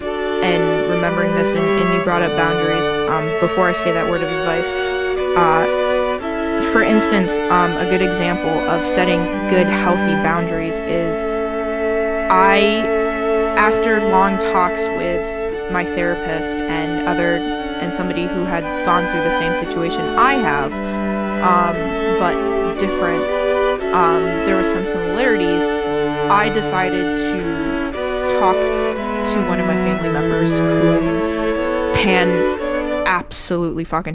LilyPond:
<<
  \new Staff \with { instrumentName = "violin" } { \time 4/4 \tempo 4 = 58 d''4. e''8 fis''4 e''4 | fis''4 d''4 e''4 fis''4~ | fis''4 g''4 e''2~ | e''2. fis''4~ |
fis''2 g''4 fis''4 | e''2 d''4 e''4 | fis''2. d''4 | e''4. d''8 cis''4 b'8 cis''16 d''16 | }
  \new Staff \with { instrumentName = "violin" } { \time 4/4 a'4 b'8 cis''8 d''4 cis''4~ | cis''4 b'4 a'2 | b'2 a'2~ | a'1~ |
a'2 b'4 fis'4 | b'4 a'8 g'8 fis'8 b'8 a'4~ | a'2. b'4~ | b'4 a'8 gis'8 a'2 | }
  \new Staff \with { instrumentName = "viola" } { \time 4/4 fis'4 g'4 a'2 | fis'2 e'4 d'4~ | d'2 cis'2~ | cis'2. d'4~ |
d'1~ | d'4 cis'4 d'8 g'8 fis'8 e'8 | d'2~ d'8 e'8 fis'4 | b4 e'2 fis'8 d'8 | }
  \new Staff \with { instrumentName = "cello" } { \time 4/4 d'4 g4 d4 a4 | ais4 b4 cis'4 d'4 | b4 g4 a2~ | a2. d'4~ |
d'4 cis'4 b4 a4 | g4 a4 b4 cis'4 | d'4 d4 d'8 cis'8 b8 a8 | gis8 fis8 e4 a8 b8 d'8 b8 | }
>>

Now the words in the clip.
and remembering this and and you brought up boundaries um before I say that word of advice uh for instance um a good example of setting good healthy boundaries is I after long talks with my therapist and other and somebody who had gone through the same situation I have um but different um there were some similarities I decided to talk to one of my family members whom Pan absolutely fucking